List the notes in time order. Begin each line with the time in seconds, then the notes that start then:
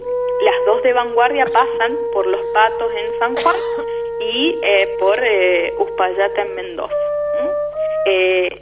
0.00 B4
0.89 A#4
6.88 D5
7.73 D#5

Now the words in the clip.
las dos de vanguardia pasan por Los Patos en San Juan y eh, por eh, Uspallata en Mendoza. ¿m? Eh,